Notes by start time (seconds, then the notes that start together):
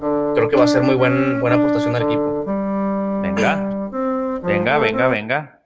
0.00 D3
0.51 D4
0.96 C#4
1.46 D4
1.96 D3
2.45 G3
3.91 C4
4.42 F3
4.68 A3
4.92 C4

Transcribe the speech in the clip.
creo que va a ser muy buen, buena aportación al equipo. Venga, venga, venga, venga.